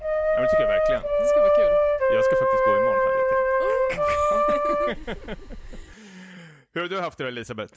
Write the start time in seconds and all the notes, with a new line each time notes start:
0.00 D#5
1.02 D5
1.99 C5
3.95 D5